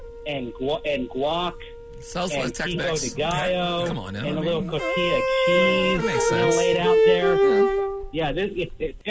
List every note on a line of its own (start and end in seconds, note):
0.00 4.79 A#4
4.79 5.99 C5
5.99 6.79 A#4
6.83 7.20 A4
7.20 8.00 G4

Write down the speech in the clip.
and gu- and guac. Sounds and Tex-Mex. de gallo, Come on now, and I a mean, little tortilla cheese that makes you know, laid out there. Yeah. Yeah, this, it, it,